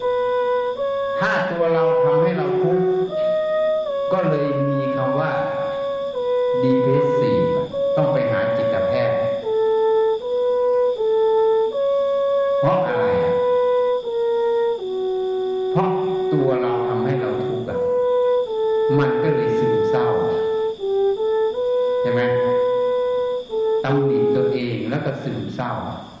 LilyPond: \new Staff \with { instrumentName = "horn" } { \time 4/4 \tempo 4 = 78 b'4 cis''4 b'4 fis'4 | dis''4 cis''2. | b'2 cis''2~ | cis''16 a'4 b'4 a'4 cis''8.~ |
cis''8. b'4. ais'4 fis'8.~ | fis'2. b'4 | a'2. g'8 a'8 | b'2~ b'8 a'8 gis'4 | }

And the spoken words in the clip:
ถ้าตัวเราทำให้เราทุกข์ก็เลยมีคำว่า depressive ต้องไปหาจิตแพทย์เพราะอะไรอะเพราะตัวเราทำให้เราทุกข์อะมันก็เลยซึมเศร้าใช่ไหมตำหนิตัวเองแล้วก็ซึมเศร้า